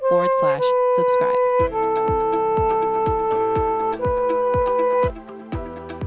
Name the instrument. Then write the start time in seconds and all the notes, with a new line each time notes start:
saxophone
0.00 C5
0.57 B4
1.69 A4
3.98 B4